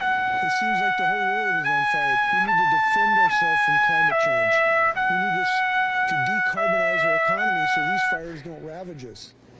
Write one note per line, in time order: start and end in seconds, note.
0.00 1.64 F#5
1.64 2.46 G#5
2.47 3.29 A5
3.29 4.11 G#5
4.11 4.93 E5
4.95 6.56 F#5
6.56 7.37 E5
7.37 8.19 F#5